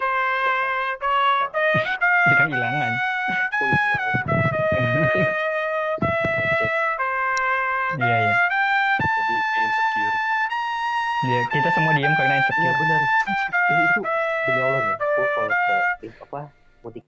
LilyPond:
\new Staff \with { instrumentName = "trumpet" } { \time 4/4 \tempo 4 = 120 c''2 cis''4 dis''8. fis''16 | f''4 fis''2 gis''4 | fis''8 e''8 dis''2. | e''2 c''2 |
f''4 g''4 a''2~ | a''4 ais''2 a''4 | g''4 a''4. g''8 f''4 | e''2 d''4 f''4 | }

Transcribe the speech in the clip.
bapak gue kan yang Hilang hilangan. kok yang hilangan cek cek Iya iya. jadi Mikir insecure. Iya, kita semua diem karena Iya insecure. benar. eh, itu demi Allah nih ya, gue kalau ke apa mudik